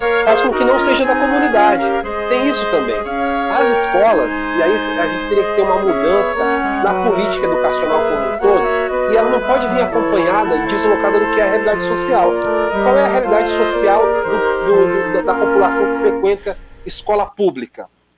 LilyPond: <<
  \new Staff \with { instrumentName = "flute" } { \time 4/4 \tempo 4 = 118 f''4 dis''4 gis''8 fis''8 f''4 | dis''2 f''4 g''4 | gis''2~ gis''8 dis''4 e''8~ | e''8 fis''4. e''8 dis''4 e''8~ |
e''8 fis''8 e''8 dis''4 e''4 cis''8~ | cis''8 fis''8 c''2. | d''4 dis''4 f''8 dis''8 d''4 | c''2 ais'2 | }
  \new Staff \with { instrumentName = "oboe" } { \time 4/4 cis''8 c''8 ais'4 gis'4. ais'8 | c''2 cis''2 | c''2.~ c''8 cis''8~ | cis''4. b'8 ais'8 b'4.~ |
b'8 cis''4 b'2 a'8 | gis'8 a'2.~ a'8 | ais'2 c''4. ais'8~ | ais'4 a'4 f'2 | }
  \new Staff \with { instrumentName = "clarinet" } { \time 4/4 ais'8 gis'8 fis'8 f'8 dis'4 f'8 g'8 | gis'2. ais'4 | dis'2~ dis'8 gis'4.~ | gis'8 cis'4 fis'2 gis'8~ |
gis'8 fis'2 b4 e'8~ | e'2. f'4~ | f'4 g'4 f'4. g'16 gis'16 | g'4 f'8 dis'8 cis'2 | }
  \new Staff \with { instrumentName = "bassoon" } { \time 4/4 ais4 dis'8 cis'8 c'4 cis'4 | gis2 cis'4 ais4 | gis2.~ gis8 cis'8 | b8 ais8 gis8 fis4 b4 ais8 |
gis8 ais4 b8 a8 gis8 fis8 e8~ | e8 a2~ a8 f4 | ais8 a8 g4 a4 ais4 | dis4 f4 ais2 | }
>>